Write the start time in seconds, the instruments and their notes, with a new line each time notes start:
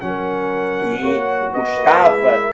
0.00 tuba F#3, trombone C#4, trumpet F#5
0.06 horn A#4
1.01 tuba A#3, trombone F#4, horn C#5
1.50 tuba B3, horn B4, trumpet D#5
1.77 tuba A#3
2.01 tuba G#3, trombone E4, trumpet E5
2.32 horn A#4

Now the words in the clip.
e gostava